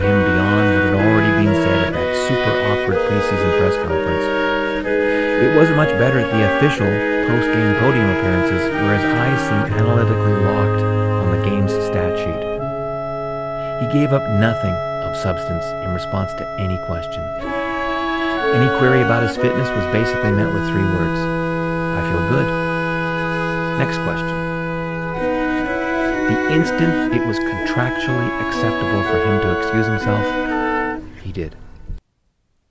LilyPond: <<
  \new Staff \with { instrumentName = "clarinet" } { \time 4/4 \tempo 4 = 62 b'4. cis''8 dis''4 b'4 | cis''4 b'4 cis''4 b'8 ais'8~ | ais'2 gis'2 | dis''4 e''2.~ |
e''2 gis''4 fis''4 | dis''4 e''2.~ | e''2 fis''2 | gis''2 fis''2 | }
  \new Staff \with { instrumentName = "oboe" } { \time 4/4 fis'4 gis'8 ais'8 b'4 dis'4 | ais'4 gis'4. g'8 gis'4~ | gis'4 g'4 dis'2 | gis'1~ |
gis'2 cis''2 | b'1~ | b'1~ | b'4 cis''2 b'8 a'8 | }
  \new Staff \with { instrumentName = "cello" } { \time 4/4 dis'4 e'4 fis'4 gis'4 | dis'2 cis'4 dis'4 | e'4 dis'8 cis'8 c'2~ | c'4 cis'2.~ |
cis'2 e'4 cis'4 | fis'4 gis'2.~ | gis'2 dis'8 e'8 fis'8 dis'8 | e'2. dis'4 | }
  \new Staff \with { instrumentName = "tuba" } { \time 4/4 b4 e4 b4 ais8 gis8 | g4 gis4 ais4 gis4 | cis4 dis4 gis,2 | gis4 cis2.~ |
cis2 cis'4 a8 ais8 | b4 e2.~ | e2 b8 cis'8 dis'8 b8 | e'8 dis'8 cis'8 b8 a4 b4 | }
>>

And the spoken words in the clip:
him beyond what had already been said at that super awkward preseason press conference. It wasn't much better at the official post game podium appearances, where his eyes seemed analytically locked on the game's stat sheet. He gave up nothing of substance in response to any question. Any query about his fitness was basically met with three words I feel good. Next question. The instant it was contractually acceptable for him to excuse himself, he did.